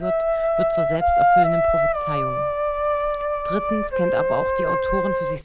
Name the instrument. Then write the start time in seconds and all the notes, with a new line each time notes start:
flute
0.00 E5
0.99 F5
1.44 E5
1.93 D5
3.90 C5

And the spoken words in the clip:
wird, wird zur selbsterfüllenden Prophezeiung. Drittens kennt aber auch die Autorin für sich